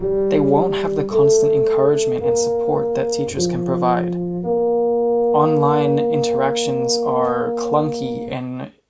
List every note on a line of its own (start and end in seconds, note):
0.00 1.10 G3
1.10 2.20 A3
2.20 3.31 A#3
3.36 4.43 F3
4.43 8.32 A#3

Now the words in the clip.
they won't have the constant encouragement and support that teachers can provide online interactions are clunky and